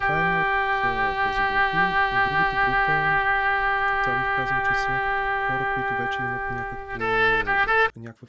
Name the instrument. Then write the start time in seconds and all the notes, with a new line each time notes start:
oboe
0.00 G4
6.99 A4
7.46 G4
7.66 A4